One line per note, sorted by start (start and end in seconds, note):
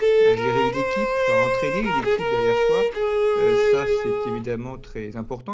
0.00 0.37 A4
0.37 0.73 A#4
0.73 1.82 C5
1.84 2.02 A#4
2.04 2.18 G#4
2.18 2.91 A#4
2.94 4.40 G#4